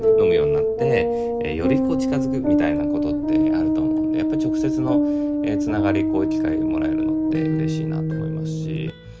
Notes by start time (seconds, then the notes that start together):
0.00 A3
0.77 A#3
1.61 C4
2.44 D4
3.22 D#4
4.86 D4
5.68 D#4
7.30 D#3